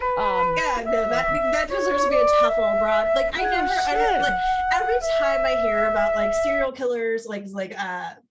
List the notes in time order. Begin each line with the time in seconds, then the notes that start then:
0.00 B4
0.84 E5
1.68 C#5
2.10 D5
2.48 E5
3.36 F#5
5.00 E5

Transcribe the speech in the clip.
Um Yeah, no, that that deserves to be a tough old broad. Like I no never, I, like every time I hear about like serial killers, like like uh